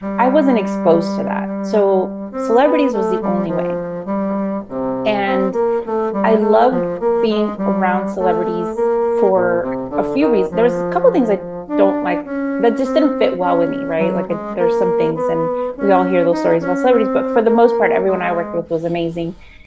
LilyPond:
\new Staff \with { instrumentName = "bassoon" } { \time 4/4 \tempo 4 = 103 g1 | c'8 b8 a8 g8 f4 g4 | c4 c'8 ais8 a8 g8 a8 f8 | ais8 gis8 g4 a4 ais4 |
ais,8 c8 d8 dis8 f2 | d'4 cis'4 c'4 cis'4 | fis8 gis8 ais4 b4 cis'4 | dis'8 cis'8 c'4 ais4 gis4 | }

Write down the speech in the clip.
I wasn't exposed to that. So celebrities was the only way. And I loved being around celebrities for a few reasons. There was a couple things I don't like that just didn't fit well with me, right? Like I, there's some things, and we all hear those stories about celebrities, but for the most part, everyone I worked with was amazing.